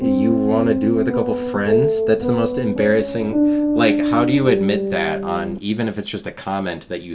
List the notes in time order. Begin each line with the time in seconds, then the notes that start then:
0.00 C4
1.09 B3
1.64 A3
2.21 B3
2.75 C#4
3.32 D4
4.42 G3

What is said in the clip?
You want to do it with a couple friends? That's the most embarrassing. Like, how do you admit that on even if it's just a comment that you